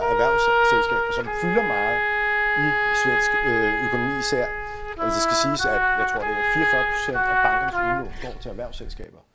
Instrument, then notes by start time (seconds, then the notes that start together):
oboe
0.00 A#4
1.25 G#4
4.96 E4
5.58 F#4
6.21 G#4
7.13 F#4
7.72 F4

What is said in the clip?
erhvervsselskaber, som fylder meget i svensk øh, økonomi især. Altså, det skal siges, at jeg tror, det er 44 procent af bankernes udlån går til erhvervsselskaber.